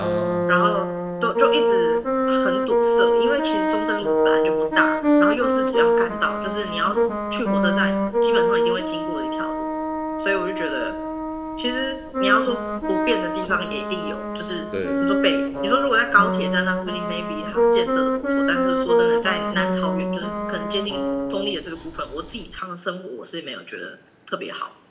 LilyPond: \new Staff \with { instrumentName = "bassoon" } { \time 4/4 \tempo 4 = 89 f2 ais4 c'4 | ais4 dis'4 dis4 dis'8 d'8 | c'8 ais8 gis4~ gis16 ais16 gis8 g4 | ais4 dis'2.~ |
dis'2 c'8 gis8 dis'4 | gis2 cis'4 cis4 | fis4 gis4 ais8 c'8 cis'8 c'8 | ais8 gis8 fis4 gis4 cis4 | }